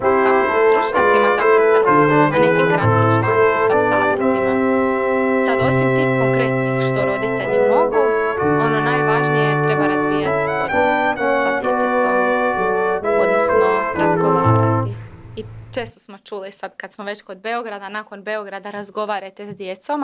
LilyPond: <<
  \new Staff \with { instrumentName = "trumpet" } { \time 4/4 \tempo 4 = 129 c''2 d''4 c''8 b'8 | c''4 b'4 a'4 c''4 | d''4 e''2.~ | e''1~ |
e''4 cis''4 d''2~ | d''2 e''8 fis''8 g''4 | fis''4 d''2. | e''4 c''4 b'8 a'4. | }
  \new Staff \with { instrumentName = "horn" } { \time 4/4 g'4 a'4 b'4 a'4~ | a'4 gis'4 e'4 a'4~ | a'8 g'2.~ g'8~ | g'2.~ g'8 a'8 |
b'4 a'2.~ | a'2. b'4 | cis''4 b'2 a'4 | b'4. a'8 gis'4 e'4 | }
  \new Staff \with { instrumentName = "trombone" } { \time 4/4 e'2 f'4 e'4 | f'8 d'8 b8 c'16 d'16 c'4 e'4 | d'4 c'2.~ | c'1 |
b4 e'4 fis'2~ | fis'2 e'4 d'4 | cis'4 fis'2. | e'2 d'8 c'4. | }
  \new Staff \with { instrumentName = "tuba" } { \time 4/4 c'4 a4 gis4 a4 | d4 e4 a,4 a4 | b4 c'2. | c2. c'4 |
gis4 a4 d2~ | d4 d'4 cis'4 b4 | ais4 b2 fis4 | gis4 a4 e4 a,4 | }
>>